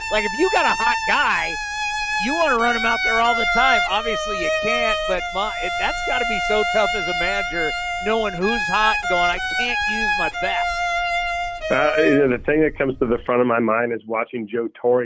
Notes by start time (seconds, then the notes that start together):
0.00 A5
1.29 G#5
2.58 F#5
3.24 F5
3.88 D#5
5.17 F5
8.42 G#5
9.02 F5
9.36 F#5
9.67 G#5
10.33 F5
11.60 D#5